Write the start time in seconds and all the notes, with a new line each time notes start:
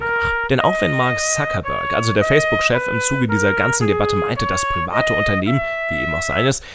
0.00 A#4
0.58 D#5
1.63 C#5
2.20 D#5
2.72 B4
3.28 A#4
3.80 G#4
4.35 C#5
4.90 D#5
5.46 E5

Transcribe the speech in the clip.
nach. Denn auch wenn Mark Zuckerberg, also der Facebook-Chef, im Zuge dieser ganzen Debatte meinte, dass private Unternehmen, wie eben auch seines,